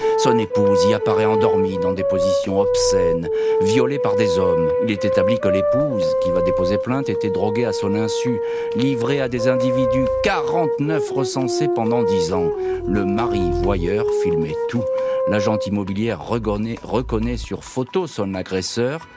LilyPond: \new Staff \with { instrumentName = "horn" } { \time 4/4 \tempo 4 = 122 a'4 b'4 a'4. b'8 | cis''4 b'4. a'4. | b'2 c''4 d''4 | c''2 ais'2~ |
ais'2. c''4~ | c''4 ais'4 gis'8 fis'8 f'4 | ais'4 gis'8 fis'8 f'2 | gis'4. ais'8 c''2 | }